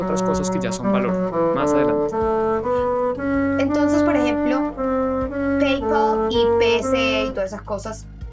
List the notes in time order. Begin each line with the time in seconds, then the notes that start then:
0.00 F#3
0.83 G3
1.05 F#3
1.30 E3
1.57 D3
2.11 A3
2.61 B3
3.17 C#4
3.67 D4
4.76 C4
5.29 C#4
5.80 A3
6.32 A#3
6.80 C4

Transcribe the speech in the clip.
otras cosas que ya son valor más adelante. Entonces, por ejemplo, PayPal y PSE y todas esas cosas,